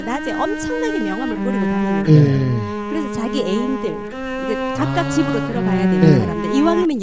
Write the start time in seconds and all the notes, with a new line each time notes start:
0.00 D#4
1.36 G3
2.06 G#3
4.11 C4
4.82 C#4
5.53 F#3
6.20 G#3